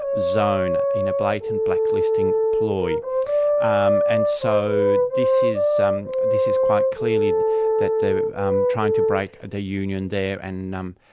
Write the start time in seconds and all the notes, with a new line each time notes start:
0.00 C#5
1.40 A4
2.78 A#4
3.03 C5
3.25 D5
4.41 C5
4.64 B4
5.10 C5
5.54 D5
6.05 C5
6.96 A4
8.35 B4
8.78 A4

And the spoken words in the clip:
zone in a blatant blacklisting ploy. Um, and so this is um, this is quite clearly that they're um, trying to break the union there and um,